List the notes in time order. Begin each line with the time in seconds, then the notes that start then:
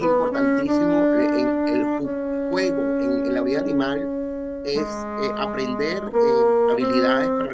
0.00 B3
0.31 C#4
0.66 D4
2.02 C#4
4.74 G#3
6.12 A#3
6.79 C4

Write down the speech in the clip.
importantísimo en el ju- juego en, en la vida animal es eh, aprender eh, habilidades para